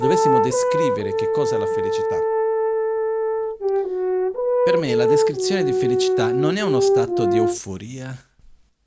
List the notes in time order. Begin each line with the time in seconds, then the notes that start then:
0.00 A4
0.50 B4
1.00 A4
3.60 G4
3.84 F#4
4.34 B4
4.85 A4
5.32 F#4
6.58 G4
7.06 F4